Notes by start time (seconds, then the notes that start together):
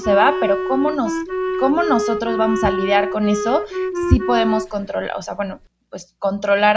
0.00 F#4
1.01 E4
1.25 F#4
1.73 G#4
2.22 F#4
3.17 G#4
3.70 F#4
3.92 F4
4.16 F#4